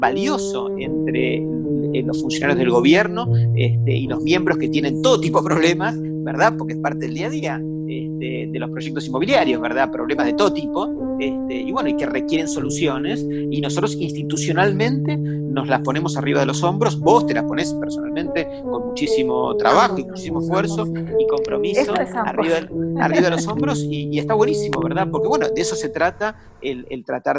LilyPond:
\new Staff \with { instrumentName = "tuba" } { \time 4/4 \tempo 4 = 74 g4 dis4 d8 dis8 f4 | ais,4 dis2.~ | dis2.~ dis8 dis'8~ | dis'8 d'4 c'4 d'4 d8~ |
d1~ | d4 d'4. cis'8 b8 a8 | gis8 fis8 e4 a8 gis8 fis4 | e4 d4 gis8 e8 a4 | }